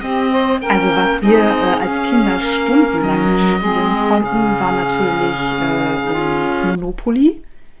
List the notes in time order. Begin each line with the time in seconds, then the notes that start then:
0.00 C4 G4 D#5
0.30 C5
0.60 A#3 C#4 A#4 G5
1.20 C4 D#4 G#4 D#5
1.80 C#4 F5
2.39 A#3 A#4
3.02 F#3 D#5
3.60 G#3 C4 G#4
4.22 C#3 C#4 F5
6.02 D#4
6.13 C#4 F4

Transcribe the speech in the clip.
Also was wir äh, als Kinder stundenlang spielen konnten, war natürlich äh, ähm, Monopoly.